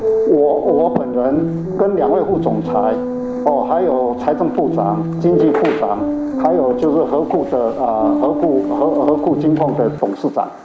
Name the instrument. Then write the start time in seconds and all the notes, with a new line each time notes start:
tuba
0.00 A3
0.63 B3
1.33 E3
1.63 F#3
1.95 G#3
2.30 E3
2.64 B3
4.63 E3
5.28 A3
5.98 D4
6.31 C4
6.63 B3
7.28 C#4
7.99 D4
9.30 D3